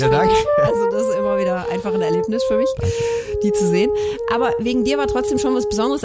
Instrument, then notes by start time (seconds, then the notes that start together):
horn
0.01 A4
0.45 D5
0.68 A#4
0.90 C5
1.63 A#4
1.83 A4
2.31 C5
2.78 A#4
3.24 G#4
4.16 A#4
4.62 G#4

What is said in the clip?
Ja, danke. ich. Also das ist immer wieder einfach ein Erlebnis für mich, die zu sehen. Aber wegen dir war trotzdem schon was Besonderes.